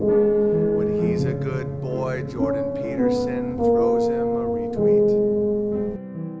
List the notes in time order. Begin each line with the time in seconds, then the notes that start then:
0.00 G#3
1.18 C#3
2.38 C#4
2.98 B3
3.58 A#3
4.75 G#3